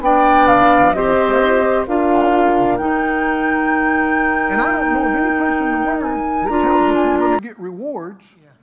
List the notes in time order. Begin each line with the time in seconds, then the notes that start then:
0.00 B3 D4 D5 G5
0.47 F5
0.92 C4 G4 C5 D#5
1.87 D4 F4 A#4 F5
2.77 D#4 G5
6.02 G#5
6.46 D4 F4 A#5
6.94 G#5
7.19 A#5